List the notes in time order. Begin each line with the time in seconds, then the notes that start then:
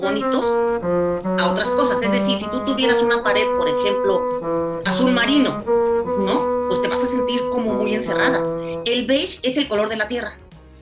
0.01 C#4
0.20 C4
0.40 A#3
0.81 F3
1.23 F#3
1.62 B3
2.02 G3
2.40 G#3
2.80 A#3
3.22 B3
4.40 E3
4.84 F#3
5.22 G#3
5.65 A#3
6.04 B3
7.65 B2
8.04 E3